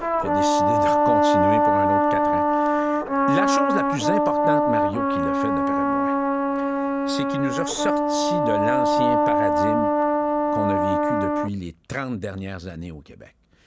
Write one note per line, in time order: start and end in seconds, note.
0.00 0.23 E4
0.24 3.06 D4
3.06 3.99 C#4
3.99 4.92 D4
4.92 7.73 C#4
7.74 11.48 D4